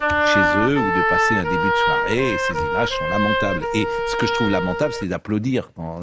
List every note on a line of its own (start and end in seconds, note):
0.00 0.70 D4
0.74 1.43 A4
1.43 2.16 A#4
2.18 2.54 C5
2.54 2.89 A#4
2.89 3.60 C5
3.60 5.05 A#4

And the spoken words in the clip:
chez eux ou de passer un début de soirée, et ces images sont lamentables. Et ce que je trouve lamentable, c'est d'applaudir.